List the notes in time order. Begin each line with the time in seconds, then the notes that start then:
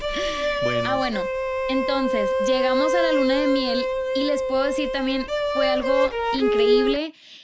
0.00 D5
1.12 C5
5.28 D5
5.82 C5
6.10 A#4
6.39 G#4